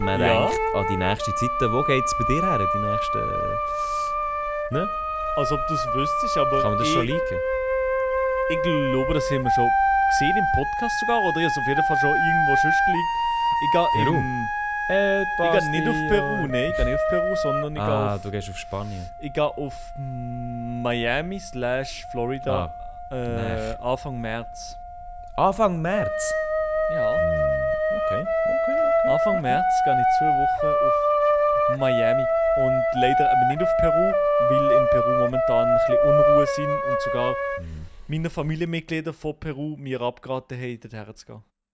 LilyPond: \new Staff \with { instrumentName = "flute" } { \time 4/4 \tempo 4 = 51 a'4 d''2. | dis''4 d''4 c''2 | g''4 gis''4 g''4 ais''4 | gis''2 dis''4 f''4~ |
f''1~ | f''2 dis''2 | e''4 fis''4 d''4 e''4 | fis''8 e''8 d''4 e''8 d''8 cis''4 | }